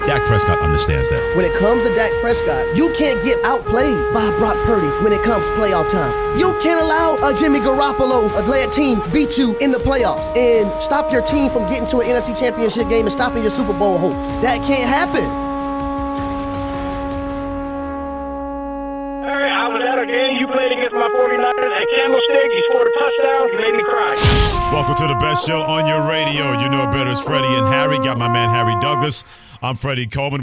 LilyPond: \new Staff \with { instrumentName = "trombone" } { \time 4/4 \tempo 4 = 66 gis'4 ais'2. | gis'1~ | gis'2 ais'4 dis'4~ | dis'2 cis'2~ |
cis'1~ | cis'2. gis'4 | ais'2 gis'4 f'4 | dis'4 cis'4 c'4 f'4 | }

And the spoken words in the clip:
Dak Prescott understands that. When it comes to Dak Prescott, you can't get outplayed by Brock Purdy when it comes to playoff time. You can't allow a Jimmy Garoppolo, a glad team, beat you in the playoffs and stop your team from getting to an NFC Championship game and stopping your Super Bowl hopes. That can't happen. At Candlestick. You scored a touchdown. You made me cry. Welcome to the best show on your radio. You know it better as Freddie and Harry. Got my man Harry Douglas. I'm Freddie Coleman.